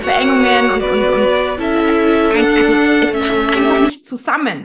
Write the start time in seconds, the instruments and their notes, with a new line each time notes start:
0.00 cello A#3, viola F#4, violin C#5 F#5
0.80 cello B3, violin B4 D5
1.57 cello C#4, viola E4, violin A4 E5
2.33 viola D4, cello D4, violin F#5
3.10 cello A3, viola C#4, violin E5
3.53 violin G4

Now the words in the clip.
Verengungen und, und, und also es passt einfach nicht zusammen.